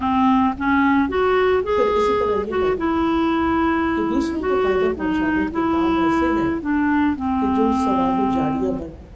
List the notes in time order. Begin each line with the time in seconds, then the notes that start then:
0.00 C4
0.57 C#4
1.09 F#4
1.63 G#4
2.49 F#4
2.77 E4
4.39 F#4
4.95 D#4
5.51 E4
6.61 D4
7.16 C4